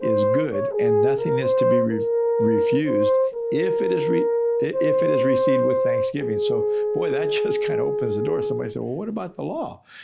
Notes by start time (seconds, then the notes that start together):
0.00 C5
0.50 C#5
0.71 G#4
1.18 A#4
1.41 C5
1.89 A#4
2.84 C5
3.32 A#4
4.72 C5
6.16 G#4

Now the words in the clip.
is good, and nothing is to be re- refused if it is re- if it is received with thanksgiving. So, boy, that just kind of opens the door. Somebody said, "Well, what about the law?"